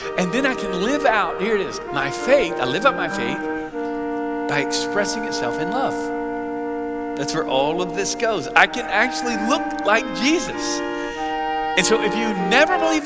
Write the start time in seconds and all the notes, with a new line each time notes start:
0.00 D#3 G4 A#4 D#5
1.84 F4 F5
2.17 D3
2.45 D#3 G5
2.76 F3 D#4
2.93 D4
3.08 G3 D#4
3.40 D#3
3.69 A#3 D4 F5
8.63 D#4 G5
9.28 D4
9.88 C4 C5 G#5
10.50 D4 F4 A#4
11.12 D#4 G5
11.74 D4 F4 G#5
12.35 D#4 G4 G5
12.68 G#4 C5